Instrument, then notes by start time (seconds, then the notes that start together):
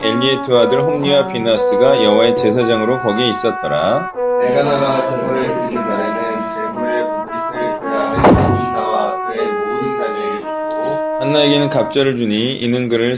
trombone
0.00 C#4
0.50 B3
1.03 F#3
1.53 B3
2.61 F#4
4.14 B3
4.66 E4
5.46 D#4
5.74 E4
6.75 D#4
7.27 E4
7.54 D#4
7.82 C#4
8.33 F#4
9.37 G#4
10.42 D#4